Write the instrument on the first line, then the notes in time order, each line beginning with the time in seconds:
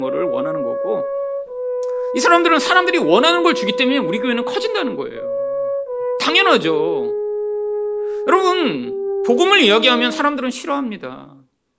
horn
0.00 C#5
1.46 B4
5.14 C#5
5.86 B4
6.25 A#4
6.60 G#4
8.81 G4
9.53 D#4